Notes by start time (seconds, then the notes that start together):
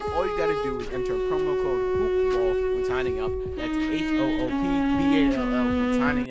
0.00 G#4
0.91 F#4
3.57 D#4
4.49 C#4
5.35 B3